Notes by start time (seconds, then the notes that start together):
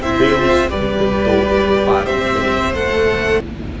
0.00 C4 E4 C5 E5
0.37 F4
0.69 G3 G4 B4 D5
2.05 C4 C5 E5
2.74 A3 A4 F#5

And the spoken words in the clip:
Deus intentou para o bem.